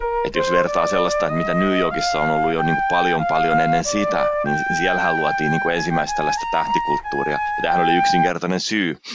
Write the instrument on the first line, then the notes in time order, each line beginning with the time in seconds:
flute
0.00 A#4
0.34 C5
0.64 D5
1.27 D#5
1.90 F5
2.57 G5
3.18 F5
3.84 D5
4.45 G5
5.72 G#5
5.89 G5
6.06 G#5
6.37 A#5
7.03 G#5
7.66 G5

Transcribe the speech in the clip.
Että jos vertaa sellaista, että mitä New Yorkissa on ollut jo niin kuin paljon paljon ennen sitä, niin siellähän luotiin niin kuin ensimmäistä tällaista tähtikulttuuria. Ja tämähän oli yksinkertainen syy,